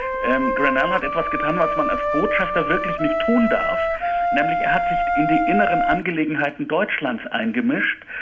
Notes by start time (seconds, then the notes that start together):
0.00 C5
1.00 D5
2.97 E5
4.00 F5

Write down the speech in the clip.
ähm, Grenell hat etwas getan, was man als Botschafter wirklich nicht tun darf. Nämlich er hat sich in die inneren Angelegenheiten Deutschlands eingemischt